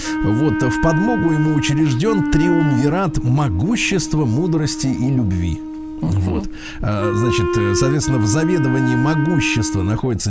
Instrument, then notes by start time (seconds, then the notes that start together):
clarinet
0.00 D#4
2.02 D4
3.00 D#4
6.99 F4
7.98 D#4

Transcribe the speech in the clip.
Вот в подмогу ему учрежден триумвират могущества, мудрости и любви. Вот. А, Значит, э, соответственно, в заведовании могущества находятся